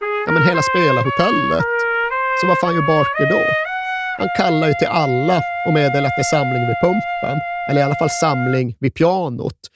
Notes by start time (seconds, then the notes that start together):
0.01 G#4
0.26 A#4
0.53 C5
1.04 C#5
1.58 A#4
2.10 C5
2.63 C#5
3.14 D#5
3.65 F#5
4.18 F5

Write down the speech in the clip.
ja, men hela spelarhotellet. Så vad fan gör Barker då? Han kallar ju till alla och meddelar att det är samling vid pumpen, eller i alla fall samling vid pianot.